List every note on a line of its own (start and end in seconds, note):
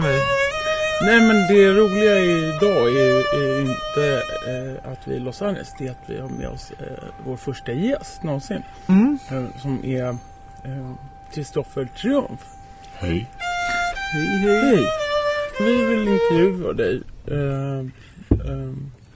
0.01 0.51 C#5
0.51 1.01 D#5
1.01 1.52 F5
1.55 2.59 D#5
2.60 3.63 D5
3.65 4.66 D#5
4.66 13.40 G5
13.40 13.92 F5
13.95 14.46 G5
14.46 14.72 F5
14.74 14.98 D#5
14.98 15.50 D5
15.54 16.04 C5
16.04 16.56 A#4